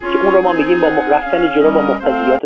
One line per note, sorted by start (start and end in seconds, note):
0.00 0.41 C#4
0.00 0.40 F4
0.00 1.60 G#4
0.00 0.43 C#5
0.40 1.22 C4
0.40 1.20 D#4
0.40 0.83 G#5
0.83 1.20 F#5
1.20 2.01 C#4
1.20 1.62 C#4
1.20 1.59 F5
1.59 2.01 G3
1.59 1.99 A#4
1.59 2.00 D#5
1.99 2.39 A3
1.99 2.39 C4
1.99 2.39 C5
1.99 2.39 F5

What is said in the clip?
که اون رو ما میگیم با رفتن جلو با مختزیات